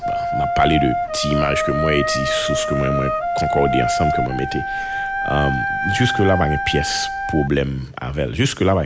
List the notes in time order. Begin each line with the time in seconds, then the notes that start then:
0.00 F5
1.07 D#5
3.20 F5
4.29 G5